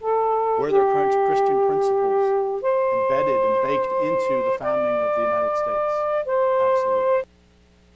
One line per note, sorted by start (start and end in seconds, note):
0.00 0.66 A4
0.66 2.61 G4
2.61 4.59 C5
4.61 6.25 D5
6.25 7.24 C5